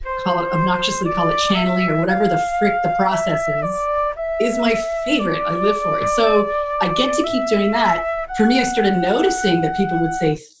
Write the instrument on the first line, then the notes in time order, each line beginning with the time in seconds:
flute
0.04 C5
1.04 D5
1.53 E5
2.07 F5
3.10 E5
3.62 D5
4.15 E5
5.18 D5
7.23 E5
8.27 F#5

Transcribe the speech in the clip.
call it obnoxiously call it channeling or whatever the frick the process is, is my favorite. I live for it. So I get to keep doing that. For me, I started noticing that people would say,